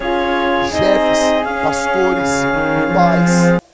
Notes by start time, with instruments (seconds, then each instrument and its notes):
0.00 cello C#4, horn F4, flute G#4, clarinet C#5
0.71 cello C4, horn D#4, clarinet D#5
1.44 cello C#4, horn C#4, clarinet F5
2.18 cello C#3
2.53 cello D#3
2.88 cello F3
3.25 horn C4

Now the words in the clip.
Chefes, pastores, pais,